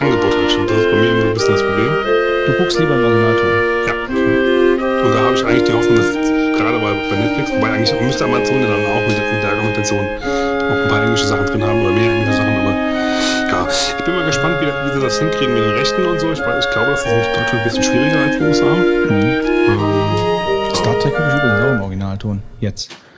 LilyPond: <<
  \new Staff \with { instrumentName = "oboe" } { \time 4/4 \tempo 4 = 88 ais'4 c''4 dis''2 | d''2 c''4 dis''4 | f''4 g''2. | gis''2. f''4~ |
f''4 gis''2 fis''4 | f''2 dis''2 | f''4 g''4 gis''4 f''4 | g''8 gis''8 ais''2 f''4 | }
  \new Staff \with { instrumentName = "clarinet" } { \time 4/4 f'2 ais'4 c''4 | ais'2 g'4 c''4 | ais'2. c''4~ | c''2. gis'4~ |
gis'4 cis''4 dis''2 | cis''2 c''2 | cis''2 c''4 ais'4~ | ais'4 dis''2 d''4 | }
  \new Staff \with { instrumentName = "viola" } { \time 4/4 d'4 c'4 g'4 f'4~ | f'2 e'8 f'8 g'4 | f'4 dis'2.~ | dis'2. cis'4~ |
cis'4 f'4 dis'2 | gis'1~ | gis'4 ais'4 dis'4 f'4 | dis'8 f'8 g'8 gis'8 ais'4. gis'8 | }
  \new Staff \with { instrumentName = "tuba" } { \time 4/4 ais4 a4 g4 a4 | ais2 c'2 | d'4 dis'4. d'8 c'8 ais8 | gis2. cis'4~ |
cis'2 c'2 | cis'4 cis4 gis2 | cis'4 ais4 c'4 d'4 | dis'4 dis8 f8 g8 gis8 ais4 | }
>>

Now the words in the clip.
Angebot halt stimmt. Das ist bei mir immer so ein bisschen das Problem. Du guckst lieber im Originalton. Ja. Und da habe ich eigentlich die Hoffnung, dass gerade bei, bei Netflix, wobei eigentlich müsste Amazon ja dann auch mit, mit der Argumentation auch ein paar englische Sachen drin haben oder mehr englische Sachen, aber ja, ich bin mal gespannt, wie, wie sie das hinkriegen mit den Rechten und so. Ich, ich glaube, das ist nämlich in Deutschland ein bisschen schwieriger als in den USA. Ähm, ja. Star Trek gucke ich übrigens auch im Originalton. Jetzt.